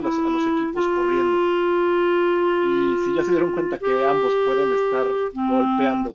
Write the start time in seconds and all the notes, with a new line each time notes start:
0.00 E4
0.73 F4
3.80 G4
5.32 C4